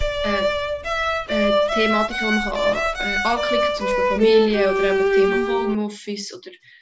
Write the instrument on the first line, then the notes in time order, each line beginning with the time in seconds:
violin
0.00 D5
0.84 E5
1.28 D5
1.68 E5
2.10 F#5
2.54 D5
2.74 E5
2.94 F#5
3.36 D5
3.80 B4
4.18 A4
4.52 G4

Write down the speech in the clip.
äh, äh, Thematiken, die man kann, äh, anklicken kann, zum Beispiel Familie oder eben Thema mhm. Homeoffice oder